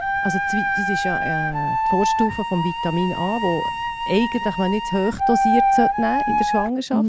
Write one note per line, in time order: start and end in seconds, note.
0.00 1.52 G5
1.52 2.28 A5
2.28 5.13 A#5
5.18 5.91 G5
5.91 6.67 G#5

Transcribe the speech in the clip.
Also das ist ja äh, die Vorstufe vom Vitamin A, wo eigentlich man nicht zu hoch dosiert nehmen in der Schwangerschaft.